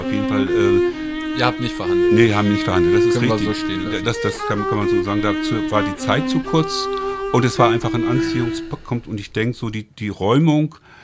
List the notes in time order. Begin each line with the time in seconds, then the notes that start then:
0.00 C4
0.46 F4
0.92 D#4
1.83 F4
2.30 D#4
2.72 F4
3.19 D#4
4.13 A#4
4.38 G#4
4.57 G4
4.82 F4
5.05 D#4
5.72 D4
5.98 C4
6.44 G4
7.56 F4
7.82 E4